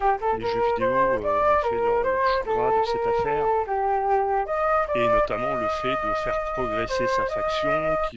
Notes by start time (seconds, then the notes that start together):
0.00 G4
0.20 A4
0.41 A#4
0.79 C5
1.23 D5
1.63 A#4
2.03 C5
2.46 A4
2.85 A#4
3.25 A4
3.67 G4
4.46 D#5
4.87 D5
5.28 D#5
6.88 C5
7.28 D#5